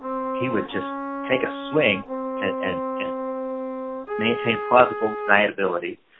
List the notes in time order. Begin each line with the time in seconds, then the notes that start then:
0.00 C4
0.70 C#4
2.05 C4
4.07 G#4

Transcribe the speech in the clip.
he would just take a swing and, and, and maintain plausible deniability